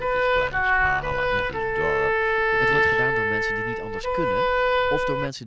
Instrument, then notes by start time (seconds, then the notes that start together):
oboe
0.00 B4
0.52 F#4
1.02 B4
1.53 A4
4.03 B4